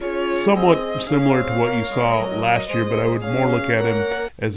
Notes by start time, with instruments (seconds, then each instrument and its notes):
0.00 bassoon C#4, viola F4, horn G#4, violin C#5
0.54 bassoon C4, viola G#4, violin D#5
1.06 bassoon C#4, horn C#5, violin F5
1.33 bassoon C4
1.60 bassoon A#3, viola A#4
1.89 bassoon G#3
2.10 violin D#5
2.18 bassoon F#3
2.66 bassoon G#3, viola G#4, horn C5
3.21 bassoon C#4, horn C#5, violin F5
3.75 bassoon A#3, viola A#4, violin F#5